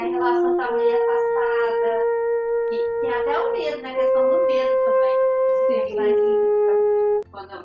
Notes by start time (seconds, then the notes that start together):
0.00 F4
0.65 A#4
3.94 C5
5.90 G#4